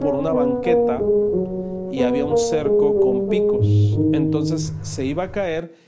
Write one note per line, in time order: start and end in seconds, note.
0.00 0.31 C#4
0.31 0.64 B3
0.64 0.97 A#3
0.98 1.30 G#3
1.32 1.96 F#3
1.96 2.29 B3
2.29 2.62 A#3
2.63 2.95 G#3
2.95 3.27 G3
3.27 3.58 G#3
3.58 3.91 G#2
3.94 4.59 D#3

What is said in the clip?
por una banqueta y había un cerco con picos. Entonces se iba a caer,